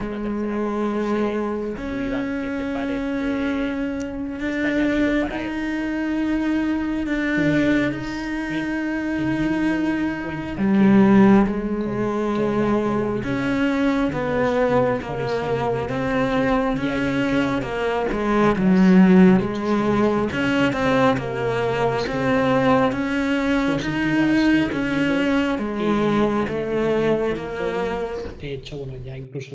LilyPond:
\new Staff \with { instrumentName = "cello" } { \time 4/4 \tempo 4 = 68 gis2 cis'2~ | cis'4 d'4 dis'2 | d'4 dis'2. | g4 gis2 cis'4 |
b4 ais4 c'4 cis'4 | ais8 gis8 fis4 gis4 cis'8 c'8 | ais4 c'4 cis'4 dis'4 | cis'4 gis4 a4 ais4 | }